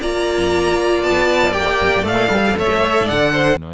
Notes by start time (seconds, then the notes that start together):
0.00 A#3 F4 D5 A#5
1.02 B3 A5
1.51 A#3 G4 G5
2.02 A3 A4 F5
2.29 G3
2.57 A3 C#5 E5
3.05 D3 D5 F#5
3.33 C5